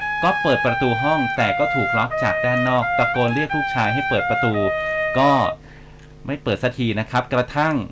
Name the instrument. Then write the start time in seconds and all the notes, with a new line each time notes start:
trumpet
0.00 G#5
0.68 G5
1.37 F5
2.10 D#5
2.81 F5
3.14 G5
3.28 G#5
3.49 G5
4.18 F5
4.53 D#5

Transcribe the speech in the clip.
ก็เปิดประตูห้องแต่ก็ถูกล็อกจากด้านนอก ตะโกนเรียกลูกชายให้เปิดประตูก็ไม่เปิดสักทีนะครับ กระทั่ง